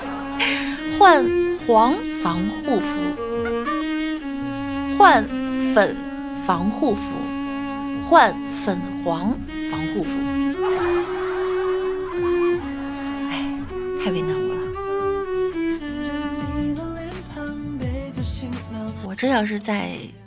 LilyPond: \new Staff \with { instrumentName = "viola" } { \time 4/4 \tempo 4 = 114 cis'4. dis'8 f'4 dis'4~ | dis'4 d'4 ais4 dis'4 | cis'2 c'4 cis'4~ | cis'1~ |
cis'2 dis'4 cis'4 | fis'8 f'8 fis'2 f'4 | cis'2 fis'2 | g'4 fis'8 e'8 d'2 | }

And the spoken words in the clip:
换。黄防护服，换粉防护服，换粉黄防护服。哎，太为难我了。我这要是在